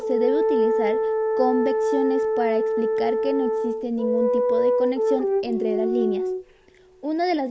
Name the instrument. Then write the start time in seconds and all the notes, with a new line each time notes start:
horn
0.00 A4
3.97 B4
4.95 A4
5.19 G4
5.46 F#4